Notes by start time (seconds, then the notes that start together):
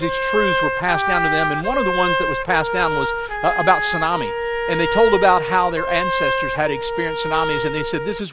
0.00 C5
0.85 G4
1.63 C5
2.48 A#4
3.28 G#4
4.10 A#4
5.75 C5
6.60 A#4